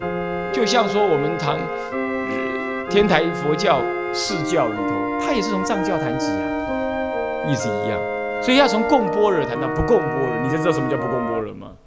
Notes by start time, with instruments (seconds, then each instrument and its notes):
0.00 tuba F3, trombone G#4, horn C5, trumpet F5
0.48 tuba G3
0.97 tuba G#3
1.44 tuba A#3
1.91 tuba C4, trombone G4, trumpet E5
2.84 tuba F3, trombone G#4, trumpet F5
3.77 tuba F4
4.26 tuba D#4, trombone G4
4.74 tuba D4, trombone F4, horn A#4
5.71 tuba D#4, trombone D#4, trumpet G5
6.18 tuba D4
6.67 tuba C4, horn C5
7.12 tuba A#3
7.59 tuba G#3, trumpet F5
8.54 tuba A#3, trombone D4, horn A#4
9.05 trumpet D#5
9.51 tuba D#3, trombone F#4
10.46 tuba D#4
10.95 tuba C#4, trombone F4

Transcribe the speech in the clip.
就像说我们谈天台佛教释教里头，它也是从藏教谈起啊，意思一样。所以要从共般若谈到不共般若，你才知道什么叫不共般若吗？